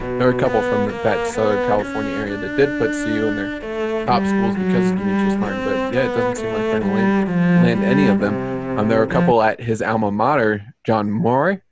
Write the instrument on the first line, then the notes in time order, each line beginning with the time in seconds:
cello
0.00 B2
0.47 B3
0.90 A#3
1.33 B3
1.81 C#4
2.27 D4
3.61 A3
4.09 G3
4.55 F#3
4.97 G3
5.49 C4
5.93 B3
6.36 A3
6.81 G3
7.26 F3
7.74 G3
8.18 C3
9.10 F3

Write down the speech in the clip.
There were a couple from the, that Southern California area that did put CU in their top schools because of Demetrice Martin. But yeah, it doesn't seem like they're going to land land any of them. Um, there were a couple at his alma mater, John Muir.